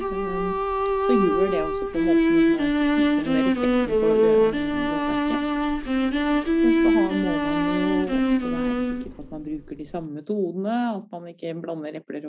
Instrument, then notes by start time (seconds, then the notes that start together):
viola
0.00 G4
1.94 E4
2.58 D4
3.25 C4
3.55 B3
3.88 A3
4.52 D4
5.85 C4
6.12 D4
6.46 E4
7.09 D4
8.08 C4
8.40 B3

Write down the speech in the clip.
Um, så gjør det også på en måte noe med, liksom, respekten for eh, lovverket. Og så må man jo også være sikker på at man bruker de samme metodene, at man ikke blander epler